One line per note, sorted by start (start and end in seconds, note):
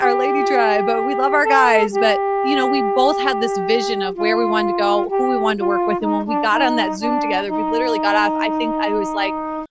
0.00 1.41 G4
1.41 1.88 A4
1.89 4.13 G4
4.13 5.07 F4
5.07 5.54 G4
5.56 6.00 F4
6.00 6.23 D#4
6.24 6.47 D4
6.49 6.97 D#4
6.97 7.45 D4
7.45 9.66 D#4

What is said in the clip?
our lady tribe but we love our guys. But you know we both had this vision of where we wanted to go who we wanted to work with and when we got on that zoom together we literally got off i think i was like